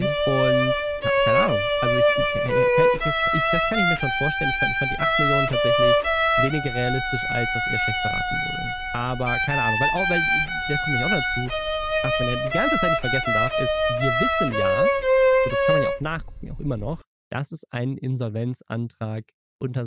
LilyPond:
\new Staff \with { instrumentName = "violin" } { \time 4/4 \tempo 4 = 120 d''2 cis''4 d''4~ | d''4 b'4 e''4. f''8 | g''2 e''4 d''4 | e''4 fis''2.~ |
fis''2~ fis''8 g''8 a''4 | g''4 fis''2 dis''4~ | dis''4 e''4 fis''8 e''8 dis''4 | e''4 cis''4 c''4 cis''4 | }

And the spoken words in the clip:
ich nicht. Und, keine Ahnung, also ich, ich, ich, das kann ich mir schon vorstellen. Ich fand, ich fand die 8 Millionen tatsächlich weniger realistisch, als dass er schlecht beraten wurde. Aber keine Ahnung, weil auch, weil das kommt nicht auch dazu, was man ja die ganze Zeit nicht vergessen darf, ist, wir wissen ja, so das kann man ja auch nachgucken, auch immer noch, dass es einen Insolvenzantrag unter